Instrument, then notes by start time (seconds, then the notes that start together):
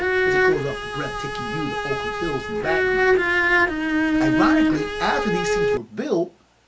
cello
0.00 F#4
0.52 G#4
2.63 F#4
3.16 F4
3.67 D#4
4.75 G#4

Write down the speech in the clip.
as it closed off the breathtaking view of the Oakland Hills in the background. Ironically, after these seats were built,